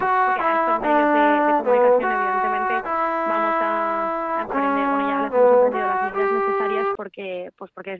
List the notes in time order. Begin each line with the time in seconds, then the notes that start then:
0.00 F#4
0.39 E4
0.83 D4
1.64 B3
2.02 F#4
2.84 E4
4.52 C#4
5.30 B3
5.72 F#4
6.14 G4